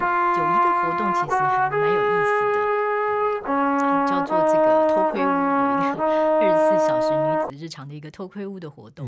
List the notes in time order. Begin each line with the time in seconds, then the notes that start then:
0.00 F4
1.29 F#4
1.71 G#4
3.46 C#4
4.28 D#4
5.15 C#4
5.97 D#4